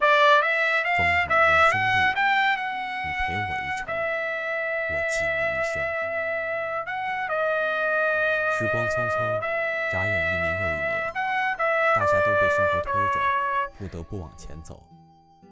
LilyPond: \new Staff \with { instrumentName = "trumpet" } { \time 4/4 \tempo 4 = 140 d''4 e''4 f''4 e''4 | fis''4 g''4 fis''2~ | fis''4 e''2.~ | e''1 |
fis''4 dis''2.~ | dis''2 e''2~ | e''2 fis''4 e''4 | d''2 cis''2 | }